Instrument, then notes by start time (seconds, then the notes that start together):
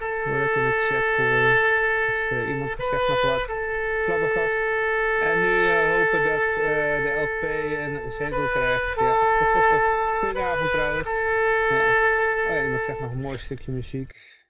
oboe
0.00 A4
2.79 B4
3.48 A4
8.31 B4
8.96 A4
10.34 B4
11.05 A4